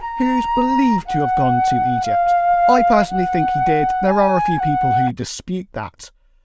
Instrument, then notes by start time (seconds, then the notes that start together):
flute
0.00 A#5
1.05 F#5
2.03 F5
3.06 F#5
4.07 G#5
4.58 F#5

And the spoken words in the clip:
who's believed to have gone to Egypt, I personally think he did. There are a few people who dispute that